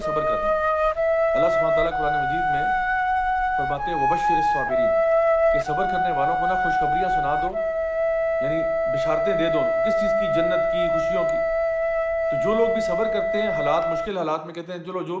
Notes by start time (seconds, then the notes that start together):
0.00 D#5
0.95 E5
1.89 F#5
3.77 G#5
4.69 E5
5.63 F#5
7.52 E5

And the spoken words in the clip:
صبر کرنا. اللہ سبحانہ تعالیٰ قرآن مجید میں فرماتے ہیں، وبشر صابرین کہ صبر کرنے والوں کو نا خوشخبریاں سنا دو. یعنی بشارتیں دے دو کس چیز کی؟ جنت کی، خوشیوں کی. تو جو لوگ بھی صبر کرتے ہیں، حالات، مشکل حالات میں کہتے ہیں، چلو جو